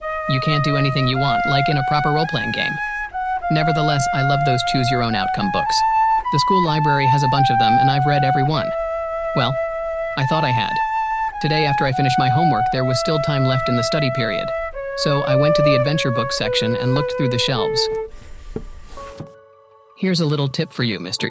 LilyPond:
\new Staff \with { instrumentName = "flute" } { \time 4/4 \tempo 4 = 106 dis''2 f''4 fis''4 | gis''4. fis''8 f''2~ | f''4 fis''8 gis''8 a''4 b''8. a''16~ | a''4 g''4 fis''4 e''4~ |
e''2 a''2 | gis''4 fis''4. e''4.~ | e''2 cis''4 d''4 | cis''4 b'2 a'4 | }